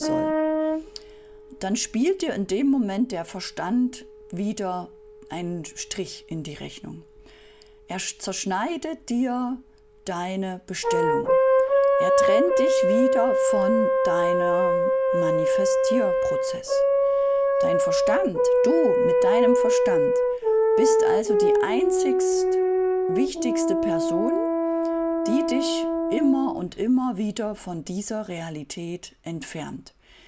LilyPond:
\new Staff \with { instrumentName = "horn" } { \time 4/4 \tempo 4 = 72 dis'4 gis'2.~ | gis'1~ | gis'1~ | gis'4 ais'8 c''8 cis''4 c''4~ |
c''1 | cis''2 b'2~ | b'8 a'4 gis'8 fis'2 | e'1 | }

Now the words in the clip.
soll. Dann spielt dir in dem Moment der Verstand wieder einen Strich in die Rechnung. Er zerschneidet dir deine Bestellung. Er trennt dich wieder von deinem Manifestierprozess. Dein Verstand, du mit deinem Verstand, bist also die einzigst wichtigste Person, die dich immer und immer wieder von dieser Realität entfernt.